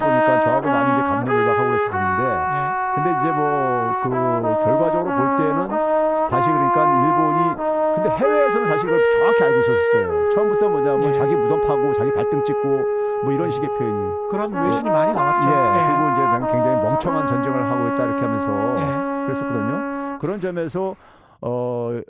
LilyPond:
\new Staff \with { instrumentName = "trombone" } { \time 4/4 \tempo 4 = 95 dis'4 cis'4 gis'4 fis'4~ | fis'2~ fis'8 e'8 dis'4 | cis'4 dis'4 f'2 | dis'4 gis'4 ais'2 |
gis'1~ | gis'2. cis'8 dis'8 | f'2 dis'4 cis'4~ | cis'1 | }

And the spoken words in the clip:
보니까 저하고 많이 이제 감론을박하고 그랬었는데 예. 근데 이제 뭐그 결과적으로 볼 때는 사실 그러니까 일본이 근데 해외에서는 사실 그걸 정확히 알고 있었어요. 처음부터 뭐냐면 예. 자기 무덤 파고 자기 발등 찍고 뭐 이런 예. 식의 표현이 그런 외신이 많이 나왔죠. 예, 그리고 이제 굉장히 멍청한 전쟁을 하고 있다 이렇게 하면서 예. 그랬었거든요. 그런 점에서 어,